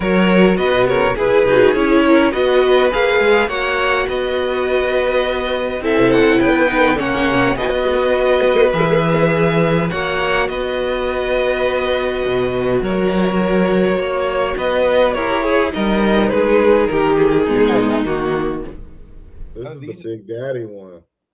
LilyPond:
<<
  \new Staff \with { instrumentName = "violin" } { \time 4/4 \tempo 4 = 103 cis''4 dis''8 cis''8 b'4 cis''4 | dis''4 f''4 fis''4 dis''4~ | dis''2 e''8 fis''8 g''4 | fis''4 dis''2 e''4~ |
e''4 fis''4 dis''2~ | dis''2 cis''2~ | cis''4 dis''4 cis''4 dis''4 | b'4 ais'8 gis'4. fis'4 | }
  \new Staff \with { instrumentName = "violin" } { \time 4/4 ais'4 b'8 ais'8 gis'4. ais'8 | b'2 cis''4 b'4~ | b'2 a'4 b'4 | cis''4 b'2.~ |
b'4 cis''4 b'2~ | b'2 ais'2 | cis''4 b'4 ais'8 gis'8 ais'4 | gis'4 g'4 dis'2 | }
  \new Staff \with { instrumentName = "viola" } { \time 4/4 fis'2 gis'8 fis'8 e'4 | fis'4 gis'4 fis'2~ | fis'2 e'4. dis'8 | cis'4 fis'2 gis'4~ |
gis'4 fis'2.~ | fis'1~ | fis'2 g'8 gis'8 dis'4~ | dis'2 b4 ais4 | }
  \new Staff \with { instrumentName = "cello" } { \time 4/4 fis4 b4 e'8 dis'8 cis'4 | b4 ais8 gis8 ais4 b4~ | b2 c'4 b4 | ais4 b2 e4~ |
e4 ais4 b2~ | b4 b,4 fis2 | ais4 b4 e'4 g4 | gis4 dis4 gis4 dis4 | }
>>